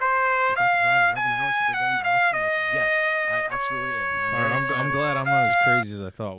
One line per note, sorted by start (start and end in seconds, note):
0.00 0.56 C5
0.56 1.14 F5
1.15 1.73 G#5
1.73 2.02 F#5
2.04 2.33 F5
2.33 3.49 D#5
3.50 5.25 C#5
5.25 5.83 F5